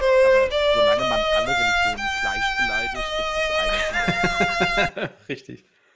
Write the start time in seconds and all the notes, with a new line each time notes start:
0.00 C5
0.50 D5
0.98 D#5
1.46 F5
1.97 G5
2.94 D#5
3.92 F5